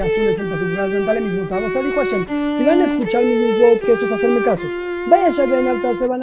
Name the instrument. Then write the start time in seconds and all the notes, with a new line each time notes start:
violin
0.02 A4
0.37 G4
1.51 F#4
2.27 D4
3.04 A4
3.80 G4
4.57 F4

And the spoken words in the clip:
azul, es el pasú. O sea, dijo Hashem, si van a escuchar mis mitzvot, que eso es hacerme caso. Vayashar be'enav ta'aseh, van